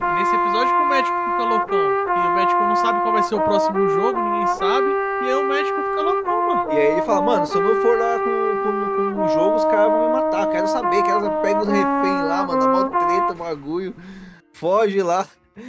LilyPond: \new Staff \with { instrumentName = "trombone" } { \time 4/4 \tempo 4 = 144 f'1 | g'4 f'2. | dis'4 g'4 f'4 g'4~ | g'2. f'4 |
dis'4 d'4 g'2~ | g'2 dis'2~ | dis'2 f'4 dis'4 | cis'2 c'4 f'4 | }